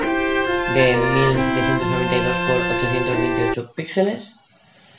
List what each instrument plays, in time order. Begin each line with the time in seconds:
0.00 tuba E4, oboe C5 G5
0.07 cello G4
0.46 cello F4, tuba F4, oboe A5
0.92 tuba A#3, oboe D5 A#5
1.33 tuba C4, cello E4, oboe C5 G5
1.79 tuba F3, cello F4, oboe A5
2.68 tuba F4
3.13 tuba E4, cello G4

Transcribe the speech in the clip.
de 1792 x 828 píxeles